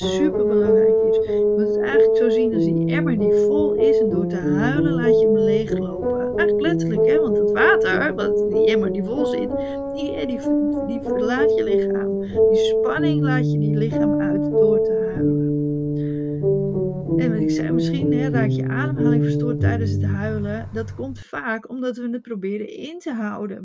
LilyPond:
\new Staff \with { instrumentName = "tuba" } { \time 4/4 \tempo 4 = 95 fis8 gis8 a4 gis4 a4 | e4 gis4 a8 f8 d8 e8 | a4 fis8 b8 gis8 e8 a8 gis8 | a8 fis8 gis8 a8 fis8 b8 cis'4~ |
cis'8 d'8 cis'8 b8 a8 g4 a8~ | a8 d4. d'4 a4 | d2 g8 fis8 e8 dis8 | e8 d8 c4 d4 g,4 | }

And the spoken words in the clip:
super belangrijk is. Je moet het eigenlijk zo zien als die emmer die vol is en door te huilen laat je hem leeglopen. Eigenlijk letterlijk, hè, want het water, die emmer die vol zit, die, die, die verlaat je lichaam. Die spanning laat je die lichaam uit door te huilen. En wat ik zei, misschien hè, raak je ademhaling verstoord tijdens het huilen. Dat komt vaak omdat we het proberen in te houden.